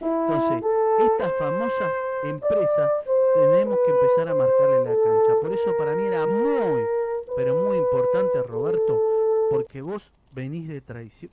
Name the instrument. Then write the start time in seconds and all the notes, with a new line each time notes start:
horn
0.01 E4
0.61 A4
1.19 C5
2.42 D5
3.06 C5
3.65 B4
4.26 C5
4.86 A4
5.44 A#4
7.27 B4
8.51 A4